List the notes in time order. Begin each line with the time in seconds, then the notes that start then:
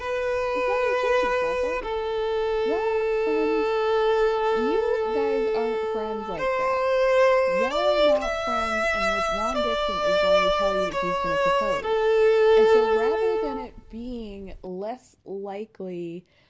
0.00 B4
1.83 A4
6.38 C5
7.70 D5
8.21 E5
9.54 D5
10.92 C#5
11.82 A4